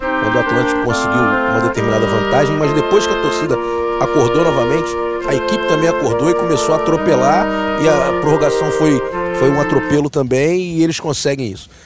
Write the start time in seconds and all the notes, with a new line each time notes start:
0.00 C4 D#4 G4 C5
0.43 A#3 D4
0.87 A3 C4 F4 D5
1.31 C5
1.73 G3 G4 A#4 D#5
2.61 A3 F4 C5
3.47 A#3 A#4 D5
5.20 A3 C5
6.07 A#3 A#4 D5
6.52 A3
6.93 G3 D#4 D#5
7.81 F3 F4 D5
8.24 D#3 G4 C5
9.11 F3 F4 A4
9.55 D#4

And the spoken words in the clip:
quando o Atlântico conseguiu uma determinada vantagem, mas depois que a torcida acordou novamente, a equipe também acordou e começou a atropelar, e a prorrogação foi, foi um atropelo também, e eles conseguem isso.